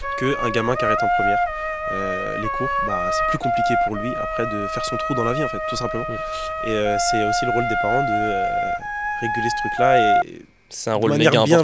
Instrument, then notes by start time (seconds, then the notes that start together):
flute
0.01 C#5
0.74 D#5
0.97 F5
1.46 D#5
2.43 C#5
2.88 D#5
3.41 F5
3.92 D#5
6.83 F5
8.79 G#5
9.77 F5